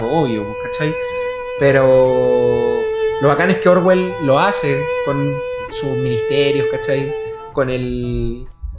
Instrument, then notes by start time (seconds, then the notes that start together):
violin
0.00 B4
2.07 A4
3.87 B4
5.70 A4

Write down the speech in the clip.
obvio, ¿cachai? Pero lo bacán es que Orwell lo hace con sus ministerios, ¿cachai? Con el...